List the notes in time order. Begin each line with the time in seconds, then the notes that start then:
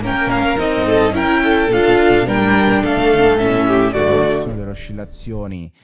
0.00 A#3 C#4 A#4 G5
0.30 F5
0.57 C4 D#4 D#5
0.86 A4
1.11 C#4 E4 A#4 G5
1.43 A4
1.70 D4 F4 F5
2.25 G3 D4 A#4 G5
2.82 A3 A4 F5
3.38 A2 C#4 E5
3.66 G4
3.92 D3 A3 F#4 D5